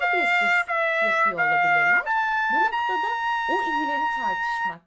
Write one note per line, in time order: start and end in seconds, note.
0.00 0.66 F5
0.67 1.35 E5
1.37 2.04 F5
2.05 2.71 A5
2.71 4.73 A#5